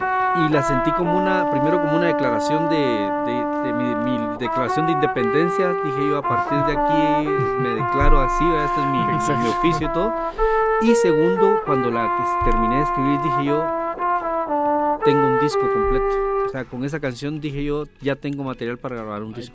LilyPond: \new Staff \with { instrumentName = "trombone" } { \time 4/4 \tempo 4 = 116 fis'4 e'4 d'2~ | d'1~ | d'8 e'8 fis'4 g'2 | f'8 e'8 d'4 g'4 f'4~ |
f'2. e'4 | a'4 ais'4 a'8 g'8 f'4~ | f'2 e'4 f'8 e'8 | d'4 a'4 g'2 | }